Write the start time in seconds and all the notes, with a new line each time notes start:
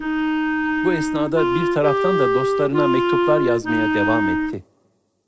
0.00 D#4
1.33 F4
1.80 G4
2.71 F4
3.62 D#4